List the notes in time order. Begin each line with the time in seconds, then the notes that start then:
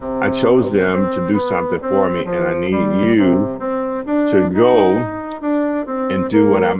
0.00 C3
0.91 C4
1.32 B3
1.82 C4
2.24 F3
2.70 G3
3.16 C3
3.59 C4
4.05 D4
4.53 D#4
5.41 D4
5.85 C4
6.32 A#3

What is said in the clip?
I chose oh. them to do something for me, and I need you to go and do what mm-hmm.